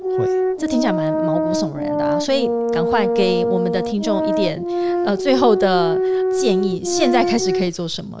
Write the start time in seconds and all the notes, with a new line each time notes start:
0.00 F#4
0.58 D#4
1.74 D4
2.28 A#3
3.97 D#4
4.55 F4
5.14 F#4
6.82 F4
7.36 F#4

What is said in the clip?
会，这听起来蛮毛骨悚然的啊！所以赶快给我们的听众一点呃最后的建议，现在开始可以做什么？